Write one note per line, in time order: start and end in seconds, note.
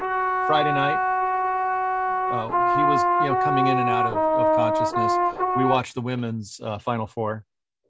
0.00 2.47 F#4
2.51 3.28 F4
3.28 4.11 F#4
4.13 4.92 D#4
4.92 5.33 F4
5.38 5.79 F#4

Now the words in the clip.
Friday night, uh, he was you know coming in and out of, of consciousness. We watched the women's uh, Final Four.